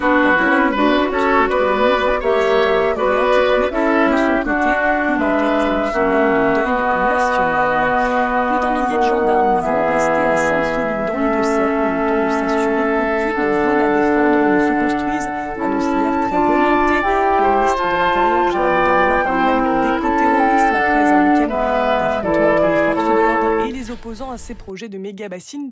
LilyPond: <<
  \new Staff \with { instrumentName = "flute" } { \time 4/4 \tempo 4 = 81 b'4. cis''8 d''4 e''4 | d''4 e''4 fis''4 e''4~ | e''4 dis''2. | fis''4 e''2.~ |
e''2 fis''2~ | fis''4 a''2 g''4 | a''4 g''2 a''8 g''8 | fis''4 e''4 d''4 cis''4 | }
  \new Staff \with { instrumentName = "oboe" } { \time 4/4 fis'4 b'8 a'8 b'4 cis''4 | b'4 a'8 g'8 fis'4 b'4 | fis'1~ | fis'4 gis'2 a'4~ |
a'1~ | a'2 d''4. c''8~ | c''4 d''4 c''8 ais'8 a'4~ | a'4 b'4 a'8 gis'8 a'4 | }
  \new Staff \with { instrumentName = "clarinet" } { \time 4/4 d'8 e'8 fis'2 g'4 | fis'4 e'4 d'2 | cis'4 b2.~ | b2. cis'4~ |
cis'2 d'2~ | d'4 e'4 f'4 g'4 | f'2 e'2 | d'4 b4 e'2 | }
  \new Staff \with { instrumentName = "bassoon" } { \time 4/4 b8 cis'8 d'8 cis'8 b4 ais4 | b4 cis'4 d'4 gis4 | ais4 b2. | dis4 e2 a4~ |
a2 d2~ | d4 cis'4 d'4 e'4 | f'4 b4 c'4 cis'4 | d'4 gis4 e4 a4 | }
>>